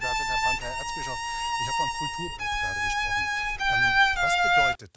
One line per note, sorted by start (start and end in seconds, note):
0.00 0.59 A5
0.60 2.38 A#5
2.38 3.57 G#5
3.59 4.16 G5
4.16 4.75 F5